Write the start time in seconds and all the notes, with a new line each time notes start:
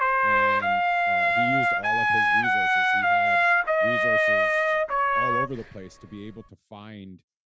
0.00 C5
0.61 F5
1.83 G#5
2.43 F#5
3.02 F5
3.66 D#5
4.88 C#5